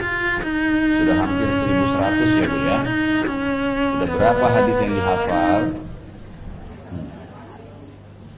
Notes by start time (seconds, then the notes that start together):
0.00 F4
0.43 D#4
1.24 C#4
2.03 D#4
2.46 C#4
2.85 D#4
3.26 C#4
4.07 B3
4.88 A#3
5.29 D#4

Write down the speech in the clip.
Sudah hampir 1100 ya Bu ya. Sudah berapa hadis yang dihafal? Hmm.